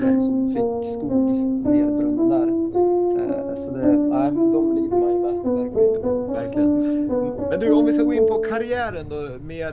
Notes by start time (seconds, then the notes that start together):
0.00 C4
0.54 A#3
1.08 C4
1.65 D4
2.16 E4
2.74 F4
3.26 C#4
3.82 D4
4.35 E4
4.91 F4
5.44 B3
5.74 A3
6.02 B3
6.27 C#4
6.54 D4
7.09 B3
7.38 C#4
7.65 D4
8.13 A3